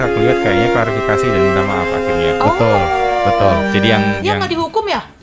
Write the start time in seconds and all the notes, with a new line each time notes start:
0.00 C#4 F4 G#4 F5
0.42 A#4
0.83 C4 G4 C5 E5
1.68 G#4 F5
2.52 A#3 A#4 D5
3.38 G3 G5